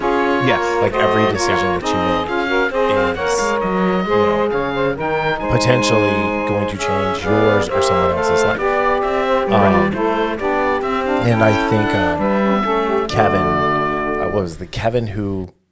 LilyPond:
<<
  \new Staff \with { instrumentName = "oboe" } { \time 4/4 \tempo 4 = 133 cis''2 dis''4 cis''4 | dis''4 f''4 dis''8 f''8 fis''8 f''8 | dis''2 f''4 g''4 | gis''2. e''4 |
f''4 e''4 f''4 d''4 | e''4 d''4 c''4 d''4 | e''8 f''8 g''4 fis''4 e''4~ | e''4 d''2. | }
  \new Staff \with { instrumentName = "saxophone" } { \time 4/4 gis'4 ais'4 c''4 ais'4 | gis'4. ais'8 c''4 cis''4~ | cis''4 c''4 cis''8 c''8 ais'4 | c''2. gis'4 |
d''4 c''2 d''4~ | d''8 c''8 b'4 a'4 g'4~ | g'4 a'2 b'4 | a'8 g'8 fis'2. | }
  \new Staff \with { instrumentName = "saxophone" } { \time 4/4 f'2 fis'4 f'4 | dis'4 f'8 fis'8 gis'4 ais'4~ | ais'4 gis'2 dis'4~ | dis'2. cis'4 |
gis'4 g'4 a'4 g'4~ | g'4. f'8 e'4 d'4 | c'8 d'8 e'4. d'4 cis'16 b16 | cis'4 a2. | }
  \new Staff \with { instrumentName = "cello" } { \time 4/4 cis'4 ais4 a4 ais4 | c'4 cis'4 c'4 ais8 gis8 | fis4 gis4 cis4 dis4 | gis2. cis'4 |
b4 ais4 a4 b4 | c'4 g4 a4 b4 | c'4 cis'4 d'4 g4 | a4 d2. | }
>>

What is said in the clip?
Yes. Like every decision that you make is, you know, potentially going to change yours or someone else's life. Right. And I think um, Kevin, uh, what was the Kevin who,